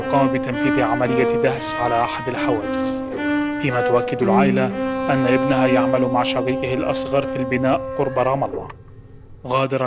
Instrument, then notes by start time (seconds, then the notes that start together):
double bass
0.00 C4
0.52 D4
1.05 A#3
1.56 D#4
2.35 D4
2.60 C4
3.16 D4
3.68 B3
4.20 G3
4.71 C4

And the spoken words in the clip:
قام بتنفيذ عملية دهس على أحد الحواجز فيما تؤكد العائلة أن ابنها يعمل مع شقيقه الأصغر في البناء قرب رام الله. غادر